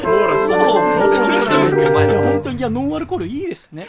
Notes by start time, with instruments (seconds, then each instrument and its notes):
0.00 tuba A3, trombone E4, horn A4, trumpet C5
0.29 tuba G3
0.47 tuba F#3, trombone D4, trumpet D5
0.75 trumpet C5
0.99 tuba G3, trumpet A#4
1.22 horn G4
1.46 tuba D3, trombone C4, horn F#4, trumpet A4
1.71 trombone A#3, trumpet G4
1.95 tuba G2, horn D4